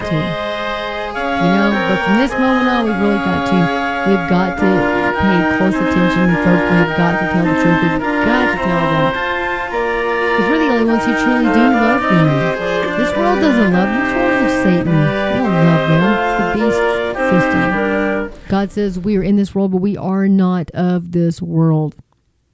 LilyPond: <<
  \new Staff \with { instrumentName = "clarinet" } { \time 4/4 \tempo 4 = 105 dis''2 f''4 g''4 | gis''4 f''2.~ | f''4 g''4 gis''2 | g''4 a''4 ais''2 |
a''4 ais''2 g''4 | f''4 dis''4 d''2 | c''2 d''4 dis''4 | f''4 d''4 c''4 ais'4 | }
  \new Staff \with { instrumentName = "oboe" } { \time 4/4 c''2 cis''2 | dis''4 cis''2. | ais'2 c''4 ais'4~ | ais'4 c''4 ais'4 c''4~ |
c''4 d''2 ais'4 | c''8 d''4 c''4. b'4 | g'2 b'4 c''4~ | c''4 ais'4 g'2 | }
  \new Staff \with { instrumentName = "cello" } { \time 4/4 gis'2. ais'4 | gis'1 | f'4 dis'2 f'4 | dis'2 f'4 c'4 |
f'2. dis'4~ | dis'8 d'8 dis'8 g'8 gis'8 d'8 g'8 f'8 | dis'2 g'2 | f'2 dis'4 d'4 | }
  \new Staff \with { instrumentName = "bassoon" } { \time 4/4 gis2 cis'4 c'8 ais8 | c'4 cis'2. | d'4 dis'4 c'4 d'4 | dis'4 c'4 d'4 e'4 |
f'4 ais2 dis'4 | a8 b8 c'4 f4 g4 | c2 g4 c'4 | a4 ais4 c'4 g4 | }
>>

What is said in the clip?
too. You know, but from this moment on, we've really got to We've got to pay close attention, folks. We've got to tell the truth. We've got to tell them. Because we're the only ones who truly do love them. This world doesn't love them. This world is of Satan. They don't love them. It's the beast's system. God says we are in this world, but we are not of this world.